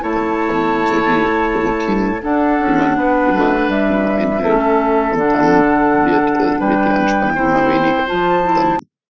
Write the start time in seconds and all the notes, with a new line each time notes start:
0.00 A3 E4 C#5 A5
2.22 D4 A4 F#5
2.59 C#4
2.96 B3 B4
3.34 A3
3.68 G3 E5
4.43 A3 C#4 A4
5.14 D3 D4 F#5
6.59 G3 B4 G5
7.34 C4 E4 C5
8.06 F3 F4 A5
8.43 E4